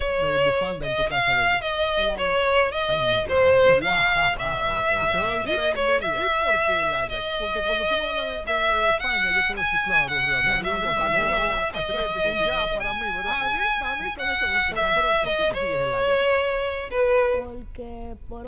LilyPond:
\new Staff \with { instrumentName = "violin" } { \time 4/4 \tempo 4 = 110 cis''4. dis''8 f''4 dis''4 | cis''4 dis''4 c''4 f''4 | e''2 dis''8 cis''8 e''4~ | e''4 dis''2~ dis''8 e''8~ |
e''8 fis''4 gis''4 fis''4 e''8~ | e''4. dis''2 gis''8~ | gis''2 fis''4 e''4 | dis''8 cis''2~ cis''8 b'4 | }